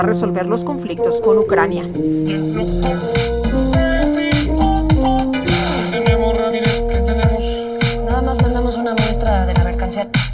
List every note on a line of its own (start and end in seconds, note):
0.00 0.96 F3
0.98 1.21 A#3
1.21 1.45 A3
1.48 1.68 G3
1.68 1.93 F3
1.94 2.54 D#3
2.54 3.01 F3
3.01 3.50 A#3
3.51 3.97 C4
3.97 4.46 D4
4.48 4.95 D#4
4.95 5.43 C4
5.44 5.92 F3
5.92 10.15 A#3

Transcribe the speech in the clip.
resolver los conflictos con Ucrania. Nada más mandamos una muestra de la mercancía.